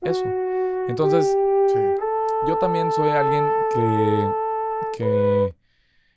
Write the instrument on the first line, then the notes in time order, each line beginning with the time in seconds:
horn
0.02 F#4
1.00 G4
1.99 A4
5.01 B4